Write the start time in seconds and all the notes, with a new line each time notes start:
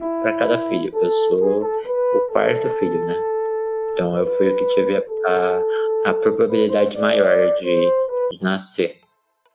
0.00 E4
0.92 A4
1.40 G#4
1.61 A4
1.85 B4
2.28 A4
4.13 B4
5.07 A4
6.48 B4
6.68 C5
6.95 D5
7.63 C5
8.09 B4